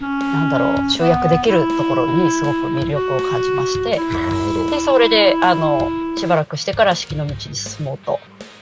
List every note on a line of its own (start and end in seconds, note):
0.00 0.98 C#4
0.98 1.47 B3
1.47 2.92 E4
2.92 3.90 F#4
3.94 6.38 E4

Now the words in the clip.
うなんだろう集約できるところにすごく魅力を感じまして。なるほど。でそれであのしばらくしてから式の道に進もうと